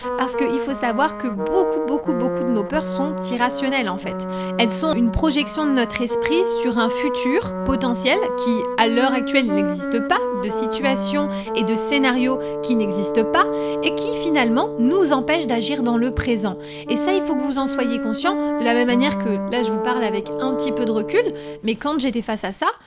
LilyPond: \new Staff \with { instrumentName = "bassoon" } { \time 4/4 \tempo 4 = 89 b8 ais8 gis4 dis4 f4 | fis4 cis4 fis2 | gis4 ais4 b4 fis4 | b4 cis'4 d'8 cis'8 b8 a8 |
g4 a4 d2~ | d1~ | d4 d'4 cis'4 d'4 | g4 a4 d2 | }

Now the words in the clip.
Parce qu'il faut savoir que beaucoup, beaucoup, beaucoup de nos peurs sont irrationnelles en fait. Elles sont une projection de notre esprit sur un futur potentiel qui, à l'heure actuelle, n'existe pas de situations et de scénarios qui n'existent pas et qui finalement nous empêchent d'agir dans le présent. Et ça, il faut que vous en soyez conscient de la même manière que là, je vous parle avec un petit peu de recul, mais quand j'étais face à ça,